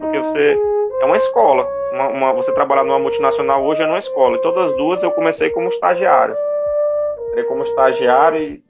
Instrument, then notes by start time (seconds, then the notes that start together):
horn
0.00 D#4
0.45 G#4
0.90 C5
1.31 C#5
2.24 C5
2.70 A#4
3.57 D#5
4.03 C5
4.92 D5
5.38 A#4
5.85 C5
6.29 D5
7.17 A#4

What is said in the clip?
porque você é uma escola. Uma, uma, você trabalhar numa multinacional hoje é numa escola. E todas as duas eu comecei como estagiário. Entrei como estagiário e